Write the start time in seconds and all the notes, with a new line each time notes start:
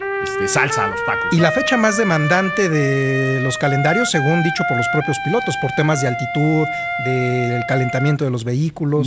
0.00 G4
0.68 A4
0.90 A#4
1.38 D#5
1.83 D5
2.71 D#5
3.64 F5
4.12 G5
4.56 F5
5.00 G5
5.90 F5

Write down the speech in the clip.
este, salsa a los tacos. Y la fecha más demandante de los calendarios, según dicho por los propios pilotos, por temas de altitud, del calentamiento de los vehículos.